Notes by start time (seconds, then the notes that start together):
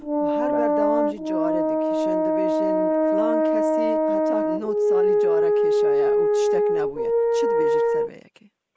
0.00 D4
1.15 D#4
4.63 G#4
6.95 A#4